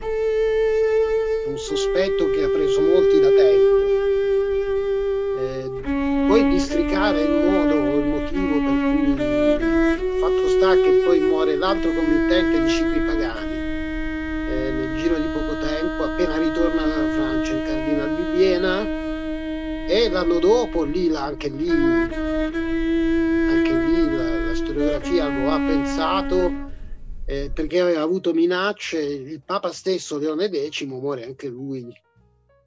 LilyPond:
\new Staff \with { instrumentName = "viola" } { \time 4/4 \tempo 4 = 72 a'2 g'2~ | g'2. cis'4 | d'2 cis'4 d'8 e'8 | fis'2 e'2 |
dis'1~ | dis'1~ | dis'2 e'8 dis'8 e'4~ | e'4.~ e'16 d'16 cis'2 | }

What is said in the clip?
Eh, è un sospetto che ha preso molti da tempo. Eh, poi districare il modo, il motivo per cui Fatto sta che poi muore l'altro committente di cicli pagani. Eh, nel giro di poco tempo, appena ritorna dalla Francia, il Cardinal Bibiena, e l'anno dopo, lì, anche lì, anche lì la, la storiografia lo ha pensato eh, perché aveva avuto minacce, il Papa stesso Leone X muore anche lui